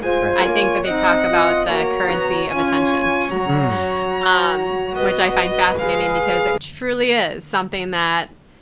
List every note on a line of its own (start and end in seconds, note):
0.00 0.41 G#3
0.00 0.83 F4
0.00 0.45 C5
0.00 0.83 G#5
0.45 0.84 A#3
0.45 0.85 C#5
0.83 1.66 C4
0.83 1.26 D#4
0.83 1.67 D#5
0.83 1.65 F#5
1.26 1.66 F4
1.66 2.08 A#3
1.66 2.48 F#4
1.66 4.95 C#5
1.66 2.49 A#5
2.11 2.50 B3
2.49 3.28 C#4
2.49 3.28 F4
2.49 3.30 G#5
3.28 4.92 F#3
3.28 5.74 F#4
3.28 4.94 A#5
4.92 5.74 B3
4.92 6.58 B4
4.92 5.77 D#5
5.77 6.58 G#3
5.77 6.58 G#4
5.77 6.58 F5